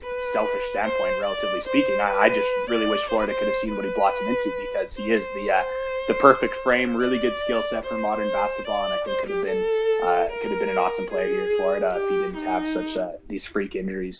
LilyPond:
\new Staff \with { instrumentName = "violin" } { \time 4/4 \tempo 4 = 146 b'2 c''4 d''4 | c''4 b'4. d''4 c''16 b'16 | c''4 b'2. | c''1~ |
c''4 d''2 c''4~ | c''4 d''4 c''8 g'8 a'4~ | a'4 ais'2 gis'4~ | gis'4 g'4 dis'2 | }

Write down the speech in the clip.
selfish standpoint, relatively speaking, I, I, just really wish Florida could have seen what he blossomed into because he is the uh, the perfect frame, really good skill set for modern basketball, and I think could have been uh, could have been an awesome player here at Florida if he didn't have such uh, these freak injuries.